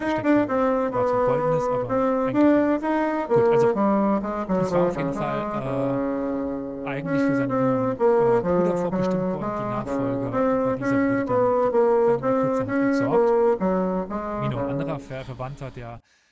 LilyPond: \new Staff \with { instrumentName = "bassoon" } { \time 4/4 \tempo 4 = 128 dis'8 d'8 c'4 b2 | c'4 d'4 dis'4 ais4 | g4 gis8 fis8 f8 cis8 gis4 | cis2. cis'4 |
c'4 ais4 f4 fis4 | gis4 cis4 c'4 cis'4 | b4 ais4 c'4 cis'4 | ais4 fis4 gis4 cis4 | }